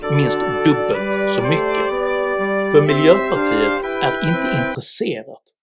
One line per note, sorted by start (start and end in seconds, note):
0.00 0.95 D3
0.00 0.95 F#4
0.00 0.93 A4
0.00 2.85 D5
0.93 1.44 G3
0.93 4.28 G4
0.93 1.41 B4
1.43 1.88 A3
1.43 1.91 C5
1.88 2.36 B3
1.88 2.87 D5
2.37 2.85 G3
2.85 3.33 C4
2.85 3.82 C5
2.85 3.33 E5
3.33 3.80 D4
3.33 3.81 F5
3.82 4.30 E4
3.82 4.75 B4
3.82 4.75 G5
4.28 4.75 C4
4.28 4.75 E4